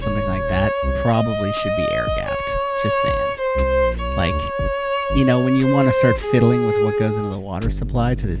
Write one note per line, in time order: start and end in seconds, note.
0.00 1.13 C#5
1.13 2.26 D#5
2.26 3.37 C#5
3.37 3.94 C5
3.98 5.62 C#5
5.62 6.19 C5
6.21 7.34 G#4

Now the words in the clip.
something like that probably should be air gapped. Just saying. Like, you know, when you want to start fiddling with what goes into the water supply to the